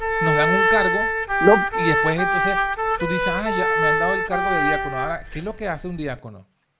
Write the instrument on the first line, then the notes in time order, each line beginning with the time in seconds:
oboe
0.00 A4
1.27 G4
1.71 A4
2.16 G4
2.76 A4
2.99 B4
3.44 A4
4.30 G4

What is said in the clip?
nos dan un cargo No, y después entonces tú dices, ah, ya me han dado el cargo de diácono. Ahora, ¿qué es lo que hace un diácono?